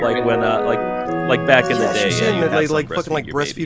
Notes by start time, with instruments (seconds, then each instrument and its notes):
0.00 tuba B3, clarinet B3 F#4, trumpet D#4
0.29 tuba A#3
0.53 tuba G#3, clarinet B4
0.79 tuba F#3
1.05 tuba E3, trumpet G#4, clarinet C#5
1.56 tuba F#3, clarinet A#3, trumpet F#4
2.08 tuba B2, clarinet F#3 D#5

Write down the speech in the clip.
Like right? when uh like like back in yeah, the she day, was yeah, saying you'd that have like like someone fucking like breastfeed baby.